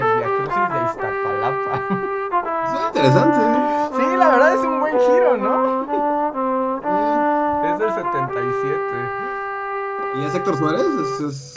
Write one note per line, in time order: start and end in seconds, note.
0.00 0.23 A4
0.24 0.48 G4
0.50 0.70 F4
0.70 0.94 E4
0.99 2.31 G4
2.31 2.43 F4
2.44 2.93 E4
2.94 3.90 D4
3.90 4.88 C4
4.91 5.38 B3
5.38 5.86 C4
5.86 6.33 D4
6.33 6.82 C4
6.82 7.80 D4
7.80 8.03 E4
8.03 8.28 F4
8.28 11.21 G4